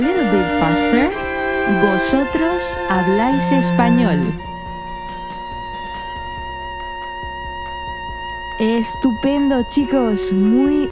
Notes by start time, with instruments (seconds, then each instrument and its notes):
0.00 cello D4, viola D4, violin A#4 F5
1.10 cello E4, viola G4, violin C5 G5
2.18 cello F4, viola F4, violin A5
3.31 cello F3
4.38 cello A#3, violin C#5 A#5
9.84 viola F#4